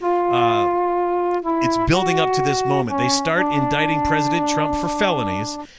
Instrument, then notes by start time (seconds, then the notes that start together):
saxophone
0.00 F4
1.41 E4
1.89 F#4
2.85 C#4
3.32 D4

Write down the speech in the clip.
Uh, it's building up to this moment. They start indicting President Trump for felonies,